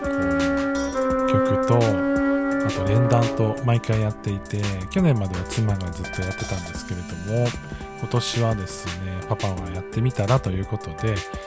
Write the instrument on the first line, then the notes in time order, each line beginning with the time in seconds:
bassoon
0.00 C#4
0.93 C4
1.81 C#4
2.74 C#3
3.62 G#3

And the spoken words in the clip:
う曲とあと連弾と毎回やっていて去年までは妻がずっとやってたんですけれども今年はですねパパはやってみたらということで、